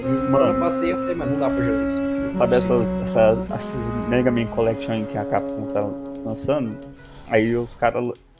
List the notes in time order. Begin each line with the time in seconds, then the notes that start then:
0.00 C4
1.18 C#4
2.32 F#3
3.47 G#3
4.61 C#3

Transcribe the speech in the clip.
E mano, quando eu passei, eu falei, mano, não dá pra jogar isso. Sabe essas, essas, essas Mega Man Collection que a Capcom tá lançando? Aí os caras,